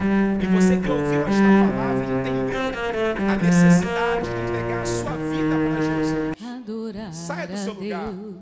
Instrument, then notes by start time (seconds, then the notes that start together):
cello
0.00 G3
0.42 F#3
0.86 D3
1.26 G3
1.67 C3
2.52 C4
2.73 A#3
2.93 A3
3.18 G3
3.40 F3
3.82 A#3
4.22 A#2
5.07 D#3